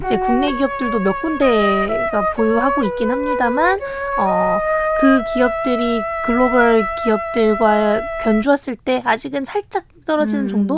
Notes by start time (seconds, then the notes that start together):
0.01 F#4
0.46 C#5
1.40 D#5
1.87 E5
2.10 D#5
2.36 C#5
2.82 B4
3.79 C#5
4.25 D#5
5.17 E5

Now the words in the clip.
이제 국내 기업들도 몇 군데가 보유하고 있긴 합니다만 어 그 기업들이 글로벌 기업들과 견주었을 때 아직은 살짝 떨어지는 음, 정도?